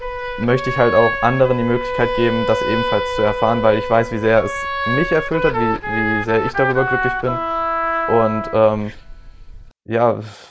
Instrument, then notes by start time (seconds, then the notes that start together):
oboe
0.00 B4
0.46 C#5
1.43 B4
4.34 C#5
5.32 B4
5.52 A4
5.82 G#4
6.26 A4
6.53 G4
6.74 F#4
7.25 E4